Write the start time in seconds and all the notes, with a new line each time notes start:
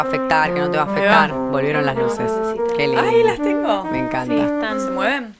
0.00 C4
0.43 F3
0.85 G3
1.28 C3
1.72 C4
1.94 A#3
2.15 A3
2.56 A#3
3.37 D4
3.83 D#4
4.26 D4
4.68 C4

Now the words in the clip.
a afectar, que no te va a va. afectar. Volvieron las luces. Qué lindo. ¡Ay, las tengo! Me Sí, encanta. están. ¿Se mueven?